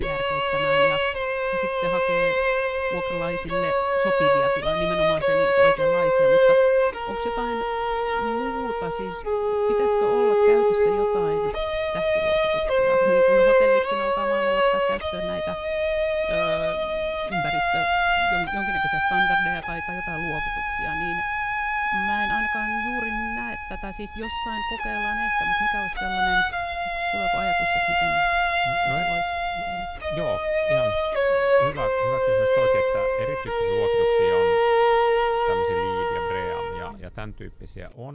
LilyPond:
\new Staff \with { instrumentName = "violin" } { \time 4/4 \tempo 4 = 52 cis''4 c''2 cis''4 | dis''8 cis''8 c''4 ais'2 | gis'2 dis''4 c''4 | cis''4 dis''2 f''4 |
g''4 gis''2.~ | gis''4 ais''8 gis''4 fis''8 f''4~ | f''2 dis''4 cis''8 c''8~ | c''4 ais'2. | }